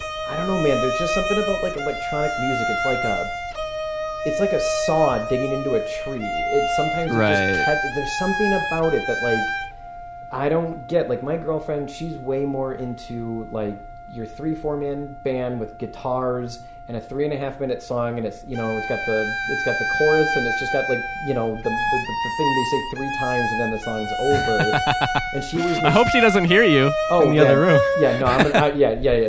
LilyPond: \new Staff \with { instrumentName = "violin" } { \time 4/4 \tempo 4 = 68 dis''2 f''2 | dis''2. f''4 | g''4 gis''4 g''4 f''4~ | f''1~ |
f''1~ | f''4 g''2.~ | g''8 gis''8 ais''4 gis''4 fis''4~ | fis''4 f''4 dis''4 cis''4 | }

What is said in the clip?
I don't know, man. There's just something about like electronic music. It's like a it's like a saw digging into a tree. It sometimes it Right. just cat, there's something about it that like I don't get. Like my girlfriend, she's way more into like your three four man band with guitars and a three and a half minute song, and it's you know it's got the it's got the chorus and it's just got like you know the the, the, thing they say three times and then the song's over. and she always I hope she doesn't hear you oh, in the yeah. other room. Yeah, no, I'm I, yeah, yeah, yeah.